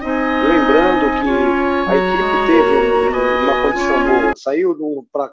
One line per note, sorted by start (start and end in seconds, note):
0.00 1.26 C4
0.00 1.24 D#4
0.00 1.24 D#5
0.00 1.89 G#5
1.24 1.86 C#4
1.24 1.86 F4
1.24 3.10 C#5
1.86 2.17 F#3
1.86 3.71 F#4
1.86 3.12 A#5
2.19 2.50 G#3
2.50 3.11 A#3
3.11 3.73 B3
3.11 3.73 D#5
3.11 4.33 G#5
3.71 4.33 C#4
3.71 4.33 F4
3.78 4.04 C#5
4.04 4.33 G#4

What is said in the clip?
lembrando que a equipe teve um, um, uma condição boa, saiu de um